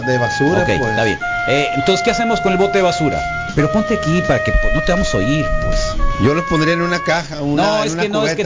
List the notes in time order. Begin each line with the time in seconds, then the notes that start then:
0.00 G#5
1.19 F5
3.58 D#5
5.98 C#5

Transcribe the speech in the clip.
basura, ok, pues. está bien. Eh, entonces, ¿qué hacemos con el bote de basura? Pero ponte aquí para que pues, no te vamos a oír, pues. Yo lo pondría en una caja, una, no, en es una que no, es que